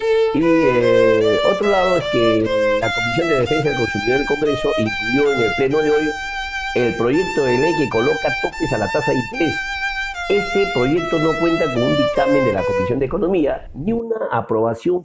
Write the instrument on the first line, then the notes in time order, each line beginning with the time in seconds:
violin
0.00 A4
0.41 B4
0.81 C5
1.20 D5
1.62 E5
2.00 D5
2.45 C5
2.82 F5
3.21 E5
3.46 F5
3.64 G5
4.45 D#5
4.85 G5
5.25 F5
5.71 G5
7.12 A5
7.90 G5
8.52 A5
9.33 G5
10.14 F5
10.97 E5
11.75 D5
12.14 C5
12.57 B4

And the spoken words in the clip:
Y eh, otro lado es que la Comisión de Defensa del Consumidor del Congreso incluyó en el pleno de hoy el proyecto de ley que coloca topes a la tasa de interés. Este proyecto no cuenta con un dictamen de la Comisión de Economía ni una aprobación